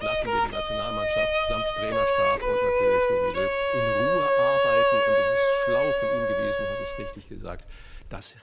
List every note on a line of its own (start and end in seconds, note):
0.00 0.24 D#5
0.25 0.48 A#4
0.52 1.91 D#5
1.91 2.39 C#5
2.41 3.33 B4
3.33 7.14 C#5